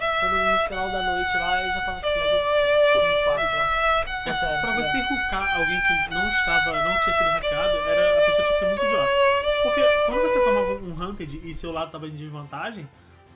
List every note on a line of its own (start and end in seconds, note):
0.00 0.67 E5
0.71 2.02 F#5
2.02 3.37 D5
3.37 4.04 E5
4.06 5.40 F#5
5.40 6.07 G5
6.10 6.73 F#5
6.73 7.40 E5
7.42 8.76 D5
8.77 9.43 C#5
9.43 10.10 D5
10.11 10.79 B4